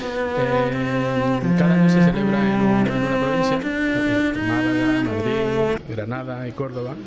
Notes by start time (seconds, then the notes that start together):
0.00 B3
0.73 C4
1.41 F3
2.13 G3
2.88 C4
3.62 D4
4.34 D#4
5.05 A3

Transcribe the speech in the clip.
Eh, cada año se celebra en, en una provincia, eh, Málaga, Madrid, Granada y Córdoba,